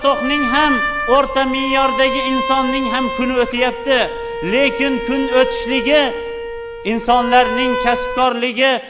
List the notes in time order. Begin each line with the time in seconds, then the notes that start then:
0.00 D5
1.19 C5
3.55 A#4
7.07 B4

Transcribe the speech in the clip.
to'qning ham o'rta me'yordagi insonning ham kuni o'tyapti. Lekin kun o'tishligi insonlarning kasbkorligi